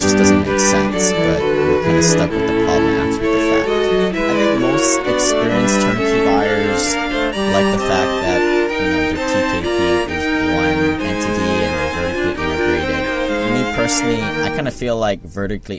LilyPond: <<
  \new Staff \with { instrumentName = "violin" } { \time 4/4 \tempo 4 = 131 g'4 b'4 d''4 b'4~ | b'4 a'2 cis''4 | dis''4 e''8 d''8 cis''4 d''4 | e''2 f''2 |
ais''4 a''2 g''4 | a''4 ais''4 g''2 | gis''2. g''4~ | g''4 f''2 g''4 | }
  \new Staff \with { instrumentName = "violin" } { \time 4/4 d'4 g'4 a'2 | gis'4 e'2 a'4~ | a'4 b'4 fis'2 | b'4 a'2 ais'8 c''8 |
d''4 dis''4 ais'2 | c''4 d''4 ais'2 | c''2. ais'4 | c''2 ais'2 | }
  \new Staff \with { instrumentName = "viola" } { \time 4/4 b4 d'4. e'8 fis'4 | e'8 d'8 cis'2 e'4 | fis'4 e'2 d'4~ | d'4 cis'4 d'2 |
g'2 f'4 dis'4~ | dis'4 f'4 dis'2~ | dis'2~ dis'8 f'8 g'8 f'8 | dis'2 d'4 ais4 | }
  \new Staff \with { instrumentName = "cello" } { \time 4/4 g,4 g4 fis8 e8 d4 | e4 a,2 a4 | gis8 fis8 gis4 ais4 b8 a8 | g4 a4 d'8 c'8 ais8 a8 |
g4 c'4 d'4 dis'4 | c'4 ais4 dis'4 dis4 | gis4. ais8 c'8 d'8 dis'8 d'8 | c'8 ais8 gis4 ais4 dis4 | }
>>